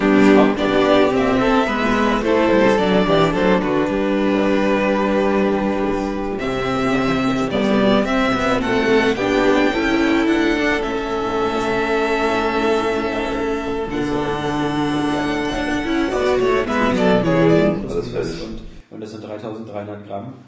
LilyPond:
<<
  \new Staff \with { instrumentName = "violin" } { \time 4/4 \tempo 4 = 108 g'4 d''4 e''2 | c''4 d''4 c''8 b'4.~ | b'2.~ b'8 e''8~ | e''4. d''4 e''4 fis''8~ |
fis''8 g''2 fis''4 e''8~ | e''1~ | e''4 fis''2.~ | fis''2 e''8 d''8 cis''8 d''8 | }
  \new Staff \with { instrumentName = "violin" } { \time 4/4 d'4 g'4. a'8 b'4 | a'4. g'8 a'8 fis'8 g'4~ | g'1~ | g'2.~ g'8 a'8~ |
a'8 g'4 a'2~ a'8~ | a'1~ | a'1~ | a'4 d''8 cis''8 b'8 a'8 gis'4 | }
  \new Staff \with { instrumentName = "viola" } { \time 4/4 b4 d'4 c'4 b4 | e'4 d'2.~ | d'2.~ d'8 c'8~ | c'4. b4 c'4.~ |
c'8 d'4 e'4. d'8 cis'8~ | cis'1~ | cis'4 d'2.~ | d'8 e'8 fis'4 b4 e'4 | }
  \new Staff \with { instrumentName = "cello" } { \time 4/4 g4 b4 c'4 gis4 | a8 g8 fis8 e8 fis8 d8 g4~ | g2.~ g8 c8~ | c4. g4 c'8 b8 a8~ |
a8 b4 cis'4 d'4 a8~ | a1~ | a4 d2. | d'8 cis'8 b8 a8 gis8 fis8 e4 | }
>>